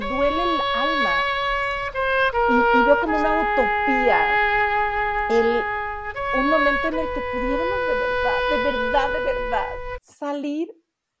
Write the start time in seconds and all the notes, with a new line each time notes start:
0.00 C#5
1.93 C5
2.33 A#4
3.07 G#4
6.14 C#5
6.92 B4